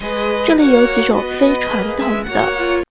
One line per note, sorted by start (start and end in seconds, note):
0.00 0.56 G#3
0.00 0.57 G#4
0.00 0.58 B4
0.00 0.56 D#5
0.57 1.13 A#3
0.57 1.66 F#4
0.57 1.11 C#5
0.57 1.13 F#5
1.11 1.69 B3
1.11 2.24 B4
1.11 1.98 D#5
1.66 1.98 A#3
1.66 2.22 G#4
1.98 2.26 G#3
1.98 2.23 E5
2.23 2.83 A#3
2.23 2.55 F#4
2.23 2.83 C#5
2.23 2.80 F#5
2.58 2.83 F4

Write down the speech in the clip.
这里有几种非传统的